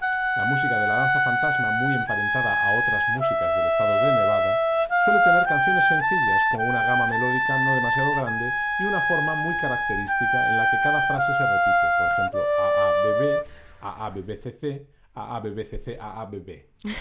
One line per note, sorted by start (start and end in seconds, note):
0.00 2.06 F#5
2.06 3.19 G#5
3.19 4.87 E5
4.89 5.44 F5
5.44 6.00 G5
6.00 6.56 A5
6.57 7.10 G5
7.10 8.22 A5
8.25 10.07 G#5
10.07 11.17 G5
11.17 12.29 F5
12.32 13.44 D5